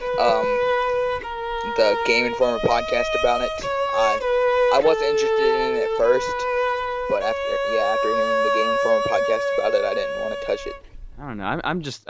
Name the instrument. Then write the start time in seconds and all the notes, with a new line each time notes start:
violin
0.00 B4
1.23 A#4
2.41 D#5
3.62 C#5
4.20 B4
4.82 A4
6.03 B4
7.20 C#5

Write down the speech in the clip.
um, the Game Informer podcast about it, I I wasn't interested in it at first, but after yeah, after hearing the Game Informer podcast about it, I didn't want to touch it. I don't know. I'm, I'm just.